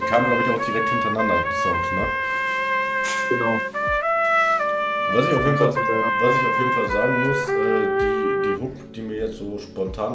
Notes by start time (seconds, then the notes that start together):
0.00 C5
0.57 C#5
1.18 C5
1.44 C#5
1.73 C5
3.74 D5
4.02 E5
4.58 D5
5.75 C5
6.89 B4
7.47 G4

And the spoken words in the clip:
kamen, glaube ich, auch direkt hintereinander, die Songs, ne? Genau. Was ich auf jeden Fall, was ich auf jeden Fall sagen muss, äh, die, die Hook, die mir jetzt so spontan